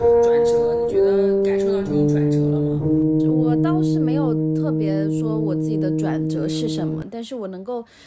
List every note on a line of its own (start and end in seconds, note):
0.00 0.92 A#3
0.92 1.85 G3
1.86 2.80 D3
2.80 7.02 D#3